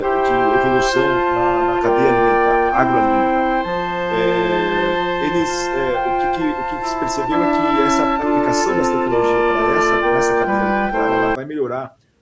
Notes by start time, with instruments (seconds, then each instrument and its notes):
0.00 bassoon E4, clarinet G4, oboe C5, flute G5
0.91 bassoon F4, clarinet F4, flute A5
1.81 bassoon A#3, oboe D5, flute G5
2.71 bassoon C4, clarinet E4, oboe C5
3.63 bassoon F3, clarinet F4, flute A5
5.46 bassoon F4
5.93 flute G5
6.39 flute A5
6.82 bassoon E4
7.27 bassoon D4, clarinet E4, oboe E5
7.73 bassoon C#4
8.19 bassoon D4, clarinet F4, oboe A4
8.67 bassoon C4
9.09 bassoon A#3, oboe D5
9.56 bassoon A3
10.01 bassoon A#3, flute G5
10.46 bassoon G3, oboe B4
10.91 bassoon A3, clarinet E4, oboe C5